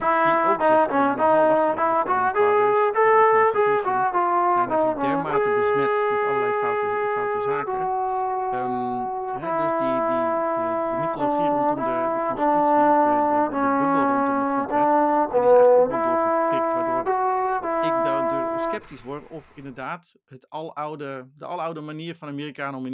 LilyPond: \new Staff \with { instrumentName = "trombone" } { \time 4/4 \tempo 4 = 102 e'4 dis'8 cis'8 dis'4 e'8 fis'8 | gis'4 a'4 gis'8 fis'8 f'4 | dis'8 cis'8 gis'2.~ | gis'4 fis'2. |
e'2. d'4 | e'4 d'2 cis'4~ | cis'4 d'4 b4 e'4~ | e'4 fis'4 e'2 | }